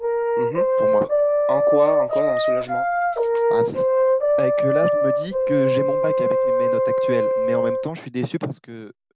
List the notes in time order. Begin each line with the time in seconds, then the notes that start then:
0.00 A#4
0.54 C5
1.09 D5
2.09 D#5
2.67 F5
3.16 A#4
3.74 C5
4.20 D5
5.31 C5